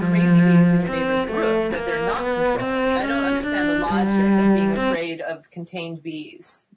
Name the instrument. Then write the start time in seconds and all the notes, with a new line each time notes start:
cello
0.00 F3
0.87 C4
1.27 A3
1.75 A#3
2.17 B3
2.59 C4
3.02 C#4
3.43 D4
3.89 G3
4.75 C4